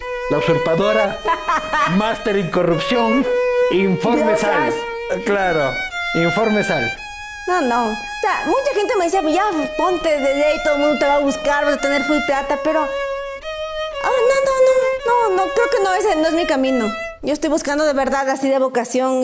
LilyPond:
\new Staff \with { instrumentName = "violin" } { \time 4/4 \tempo 4 = 112 b'4. cis''8 dis''2~ | dis''4 cis''4 b'4 ais'4~ | ais'2 fis''4 f''4 | g''4 gis''2.~ |
gis''4 dis''2 f''4~ | f''4 dis''4 f''4 cis''4~ | cis''4 dis''4 cis''4 c''4 | cis''2 dis''4 e''4 | }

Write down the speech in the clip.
la usurpadora, máster en corrupción, informe sal. Claro. Informe sal. No, no. O sea, mucha gente me decía, pues ya ponte de ley, todo el mundo te va a buscar, vas a tener full plata, pero. Ah, no, no, no, no, no, creo que no, ese no es mi camino. Yo estoy buscando de verdad así de vocación.